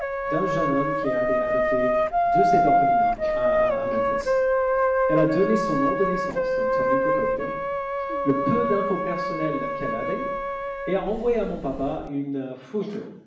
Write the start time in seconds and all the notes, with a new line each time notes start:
0.00 C#5
1.03 D#5
2.10 F5
3.17 D#5
3.70 C#5
4.25 C5
5.27 C#5
6.34 C5
7.37 C#5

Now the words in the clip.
d'un jeune homme qui a été adopté de cet orphelinat à, Memphis. Elle a donné son nom de naissance, donc Tony Procopio, le peu d'infos personnelles qu'elle avait, et a envoyé à mon papa une photo